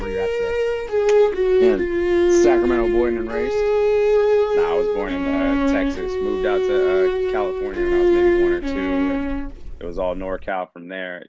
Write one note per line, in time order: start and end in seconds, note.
0.00 0.88 A#4
0.88 1.32 G#4
1.33 1.77 F#4
1.77 3.30 F4
3.30 5.06 G#4
5.06 5.94 C#4
5.96 7.73 F#4
7.74 8.61 F4
8.61 9.49 C#4